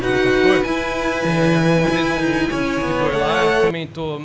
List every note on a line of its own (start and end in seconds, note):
0.00 0.62 D#4
0.00 0.63 F#4
0.00 2.47 B4
0.00 0.63 F#5
0.63 3.12 E4
0.63 1.24 E4
0.63 3.11 G#5
1.24 1.86 E3
1.90 2.19 E4
2.19 2.50 D#4
2.49 2.81 C#4
2.49 3.70 C#5
2.81 3.10 B3
3.10 3.70 A3
3.10 3.70 A4
3.10 3.70 F#5